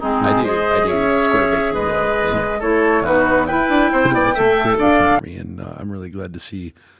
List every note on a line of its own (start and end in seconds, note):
0.00 0.86 G#3
0.00 0.44 C4
0.00 0.43 D#4
0.00 0.44 G#4
0.43 2.61 G#4
0.43 0.86 C5
0.43 0.88 D#5
0.86 1.73 C#4
0.86 1.73 C#5
0.86 1.74 E5
1.73 2.61 G#3
1.73 2.59 B4
1.73 2.61 D#5
2.59 3.05 A3
2.59 3.04 E4
2.59 3.02 A4
2.59 3.05 C#5
3.03 3.49 B3
3.03 3.47 D#4
3.03 3.47 F#4
3.03 3.45 B4
3.45 4.34 E4
3.45 3.69 E4
3.45 3.91 B4
3.45 4.76 G5
3.69 3.90 D4
3.92 4.13 C4
3.92 4.13 C5
4.13 4.35 B3
4.13 4.34 D5
4.34 4.78 A3
4.34 5.19 A4
4.34 4.77 E5
4.78 5.19 D4
4.78 5.19 D5
4.78 5.19 F5